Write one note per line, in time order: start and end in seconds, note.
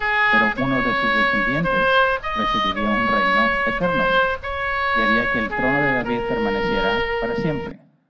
0.00 0.55 G#4
0.56 1.63 C#5
1.63 2.18 C5
2.22 2.75 D#5
2.75 3.81 C#5
3.81 4.36 C5
4.42 5.50 C#5
5.50 6.04 G#4
6.04 7.69 A#4